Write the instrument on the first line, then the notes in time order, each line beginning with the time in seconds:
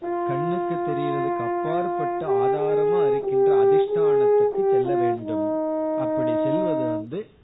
horn
0.02 F4
2.25 G4
2.56 G#4
3.23 G4
3.87 G#4
4.52 G4
4.84 F4
5.17 D#4